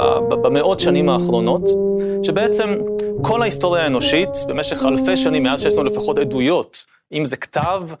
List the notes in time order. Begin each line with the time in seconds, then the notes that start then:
0.00 A#3
0.80 F3
1.60 G3
2.37 G#3
3.17 C#3
3.99 C#4
4.79 C4
5.60 G#3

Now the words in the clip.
במאות שנים האחרונות, שבעצם כל ההיסטוריה האנושית במשך אלפי שנים, מאז שיש לנו לפחות עדויות אם זה כתב